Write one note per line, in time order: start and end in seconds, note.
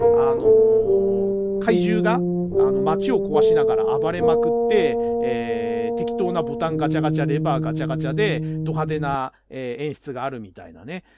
0.00 0.41 A#3
0.43 0.84 A3
0.84 1.67 G3
1.67 2.51 F3
2.52 3.31 G3
3.31 4.14 A3
4.19 6.67 A#3
6.67 9.15 D#3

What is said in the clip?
あの怪獣があの街を壊しながら暴れまくって、えー、適当なボタンガチャガチャ、レバーガチャガチャでド派手な、えー、演出があるみたいなね。